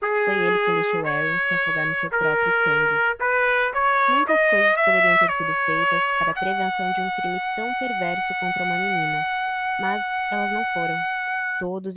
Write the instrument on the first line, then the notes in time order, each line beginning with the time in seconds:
trumpet
0.01 G#4
1.04 C#5
2.11 A#4
3.20 B4
3.73 C#5
4.27 D#5
4.76 E5
5.28 C#5
6.35 F#5